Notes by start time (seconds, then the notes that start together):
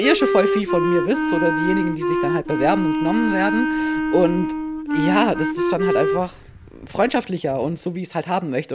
0.00 G#4
0.17 G4
0.65 F4
1.09 D#4
1.97 F4
2.45 D#4
4.85 D4
5.31 D#4
5.54 F4
5.76 G4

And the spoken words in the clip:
ihr schon voll viel von mir wisst oder diejenigen, die sich dann halt bewerben und genommen werden. Und ja, das ist dann halt einfach freundschaftlicher und so, wie ich es halt haben möchte.